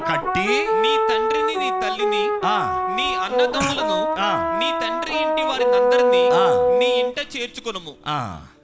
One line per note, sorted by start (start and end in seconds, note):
0.00 0.22 E4
0.24 0.45 F#4
0.45 0.66 G#4
0.66 1.54 A4
1.54 1.98 F#4
1.98 2.41 G#4
2.41 3.28 F#4
3.28 3.51 B3
3.53 3.75 C#4
3.79 4.19 D#4
4.19 5.08 E4
5.11 5.55 D#4
5.57 7.13 B3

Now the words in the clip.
కట్టి నీ తండ్రిని నీ తల్లిని ఆ. నీ అన్నదమ్ములను ఆ. నీ తండ్రి ఇంటి వారిని అందరినీ ఆ. నీ ఇంట చేర్చుకొనుము. ఆ.